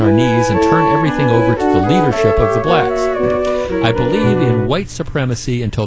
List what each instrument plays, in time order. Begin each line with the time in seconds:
0.00 viola E4, tuba E4, flute B4 G#5
0.52 tuba A3, flute C#5 A5
1.03 tuba B3, viola D4, flute B4 G#5
1.32 tuba C#4, viola E4
1.55 tuba D4, viola F#4, flute A4 F#5
1.83 viola G#4, flute B4
2.10 tuba A3, viola A4, flute C#5 E5
2.39 viola G4
2.63 tuba A#3, viola F#4, flute F#5
2.89 flute E5
3.14 tuba B3, flute D5
3.44 flute B4
3.68 tuba F#3, viola E4, flute A#4 C#5
3.93 viola D4, flute B4
4.21 tuba B2, flute F#4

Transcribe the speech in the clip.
our knees and turn everything over to the leadership of the blacks. I believe in white supremacy until